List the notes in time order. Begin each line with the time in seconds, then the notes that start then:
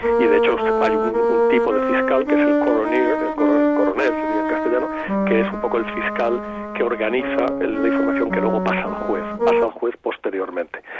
0.02 A#3
0.56 A3
1.12 A#3
1.68 C4
2.25 D4
2.83 D#4
3.36 D4
3.96 D#4
5.07 G3
5.50 G#3
7.16 C#3
7.70 C#4
8.29 F#3
8.83 G#3
9.38 A#3